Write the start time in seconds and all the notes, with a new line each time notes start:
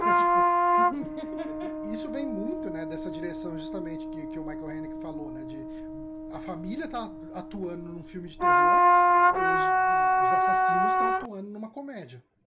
0.00 F4
0.92 D#4
8.40 F4
9.34 F#4